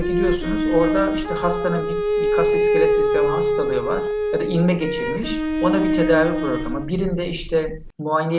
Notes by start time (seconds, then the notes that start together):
0.00 F4
0.41 D#4
1.24 G#4
4.80 A#4
5.23 D#4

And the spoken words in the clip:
gidiyorsunuz. Orada işte hastanın bir, bir kas iskelet sistemi hastalığı var ya da inme geçirmiş. Ona bir tedavi programı. Birinde işte muayene